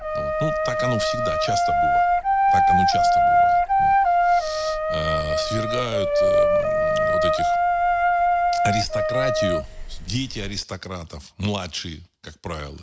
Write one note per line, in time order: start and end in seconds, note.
0.00 1.46 D#5
1.46 2.20 F5
2.23 2.91 G5
2.91 3.65 F5
3.68 4.04 G5
4.04 4.40 F5
4.40 5.88 D#5
5.91 6.62 D5
6.62 7.36 D#5
7.36 8.85 F5
8.89 9.63 D#5